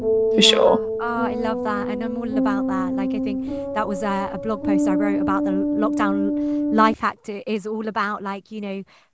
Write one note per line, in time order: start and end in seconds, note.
0.00 1.15 A3
1.15 2.31 B3
2.31 3.46 C4
3.47 4.62 C#4
4.62 6.92 D4